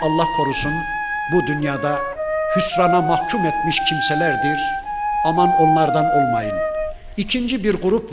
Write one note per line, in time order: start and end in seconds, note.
0.00 0.52 A#5
0.52 1.59 G#5
1.61 2.14 C#5
2.15 2.69 D#5
2.71 2.97 F5
2.97 3.20 F#5
3.20 3.74 G#5
3.75 4.82 G5
4.83 5.36 G#5
5.36 5.87 G5
5.87 6.40 F5
6.41 6.94 D#5